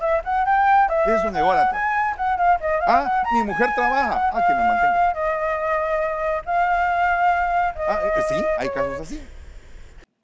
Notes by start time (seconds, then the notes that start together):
0.00 E5
0.24 F#5
0.45 G5
0.88 E5
1.32 F#5
1.72 G#5
2.17 F#5
2.37 F5
2.60 D#5
2.80 F5
3.03 F#5
3.24 A#5
3.48 G#5
4.11 F#5
4.33 F5
5.13 D#5
6.45 F5
7.75 D#5
8.61 C#5